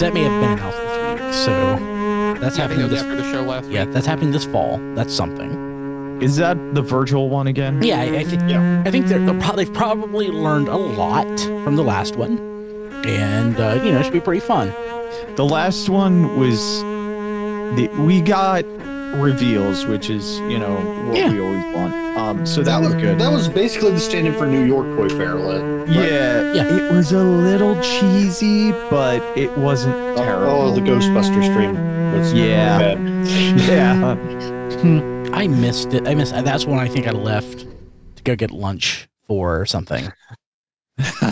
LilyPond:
\new Staff \with { instrumentName = "cello" } { \time 4/4 \tempo 4 = 51 gis8 ais8 c'8 gis8 cis'4 cis4~ | cis2~ cis8 dis8 f8 fis8 | gis2. cis'8 c'8 | ais4 gis2. |
cis'4 gis4 e'4 e4 | a4 d4 d'4 b4 | ais4 b4 g4 e4 | fis4 b,2. | }